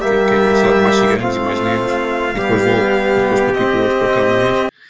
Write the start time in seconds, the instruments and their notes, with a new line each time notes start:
0.00 cello G3, trombone A#3, trumpet G4, violin E5
1.17 cello A3, trombone C4, trumpet F4, violin F5
2.33 trombone G3, cello B3, trumpet G4
3.53 cello C4, trombone C4, violin D#5